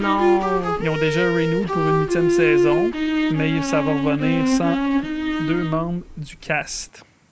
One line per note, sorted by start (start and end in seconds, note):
0.00 0.19 D#4
0.19 0.40 F4
0.41 0.62 G4
0.63 0.80 G#4
0.80 1.64 A#4
1.67 2.08 G4
2.08 2.92 F4
2.93 3.34 D#4
3.34 4.18 C#4
4.19 4.60 C4
4.60 5.02 C#4
5.02 5.86 D#4